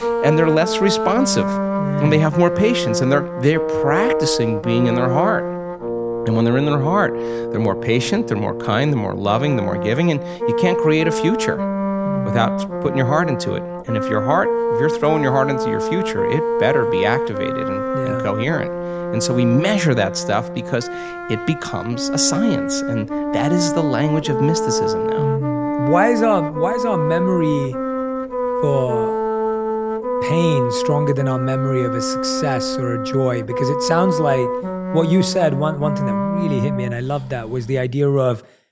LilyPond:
\new Staff \with { instrumentName = "bassoon" } { \time 4/4 \tempo 4 = 52 ais8 a8 g4 f4 dis4 | f4 ais,2. | f4 ais8 a8 g4 f4 | c'8 ais8 a4 ais4 c'4 |
f2 f'4 cis'4 | d'4 a4 d'4 b4 | c'8 b8 a4 b4 c'4~ | c'4 b4 fis4 g4 | }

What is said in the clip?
and they're less responsive, and mm. they have more patience, and they're they're practicing being in their heart. And when they're in their heart, they're more patient, they're more kind, they're more loving, they're more giving, and you can't create a future mm. without putting your heart into it. And if your heart, if you're throwing your heart into your future, it better be activated and, Yeah. and coherent. And so we measure that stuff because it becomes a science. And that is the language of mysticism now. Mm. Why is our why is our memory for pain stronger than our memory of a success or a joy? Because it sounds like what you said, one one thing that really hit me and I loved that was the idea of